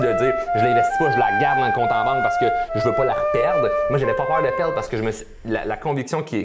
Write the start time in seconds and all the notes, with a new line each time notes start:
0.00 E5
0.45 F5
0.89 G5
1.78 F5
2.67 E5
3.10 D5
4.02 C5